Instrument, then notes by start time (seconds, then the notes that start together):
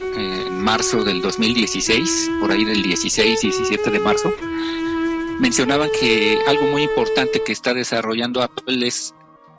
violin
0.00 F#4
1.85 E4
3.16 A4
3.43 F#4
3.75 G#4
4.40 E4
5.63 A4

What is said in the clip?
eh, en marzo del 2016, por ahí del 16, 17 de marzo, mencionaban que algo muy importante que está desarrollando Apple es